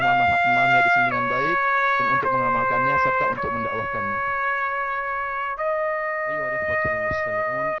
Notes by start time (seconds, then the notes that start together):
0.00 F5
1.11 C#5
2.23 C5
3.36 C#5
5.57 D#5